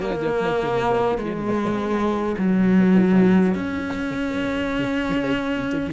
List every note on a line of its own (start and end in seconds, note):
0.00 1.18 A#3
1.18 2.35 G#3
2.37 3.55 F#3
3.55 5.90 C#4